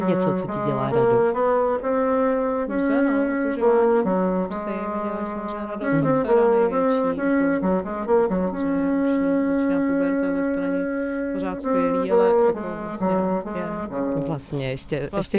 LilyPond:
\new Staff \with { instrumentName = "bassoon" } { \time 4/4 \tempo 4 = 134 fis4 gis4 ais4 b4 | c'2 cis'2 | ais4 fis4 gis2~ | gis4 cis'8 c'8 ais4 c'4 |
cis'4 fis8 gis8 ais8 fis8 cis'4~ | cis'1~ | cis'2 c'4 ais4 | gis4 fis4 gis4 cis4 | }